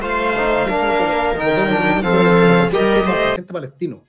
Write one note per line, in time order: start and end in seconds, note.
0.00 0.67 A3
0.00 0.35 F4
0.00 0.67 C5
0.00 1.38 F5
0.36 0.69 D#4
0.67 1.35 A#3
0.67 1.35 D4
0.67 2.02 A#4
1.35 2.02 D#3
1.35 1.68 D#4
1.35 2.02 G5
1.69 2.03 D4
2.02 2.70 F3
2.02 2.70 C4
2.02 2.71 A4
2.02 2.69 F5
2.70 3.04 G3
2.70 3.36 G4
2.70 3.06 A#4
2.70 3.36 D#5
3.04 3.36 A3
3.04 3.36 C5